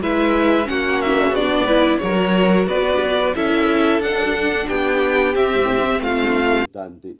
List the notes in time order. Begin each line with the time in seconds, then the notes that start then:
0.00 G#3 E4 B4 E5
0.64 A#3 C#4 F#4 F#5
1.01 E5
1.31 B3 D4 D5
1.64 E4 B4
1.97 F#3 F#4 A#4 C#5
2.67 B3 B4 D5
3.35 C#4 E4 A4 E5
3.99 D4 F#5
4.67 B3 G4 G5
5.35 C4 E5
6.00 A3 F4 F5